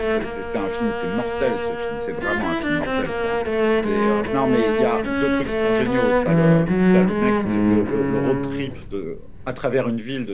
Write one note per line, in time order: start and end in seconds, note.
0.00 0.20 A3
0.23 2.21 A#3
2.21 2.41 F4
2.43 2.62 E4
2.62 2.82 D4
2.85 3.05 C4
3.05 3.45 A#3
3.45 3.83 A3
3.83 4.23 G#3
4.26 5.04 A3
5.04 5.45 C#4
5.47 5.86 A3
5.86 6.26 B3
6.26 6.66 E3
6.68 7.08 F#3
7.08 7.45 G#3
7.45 7.85 G#2
7.89 8.69 C#3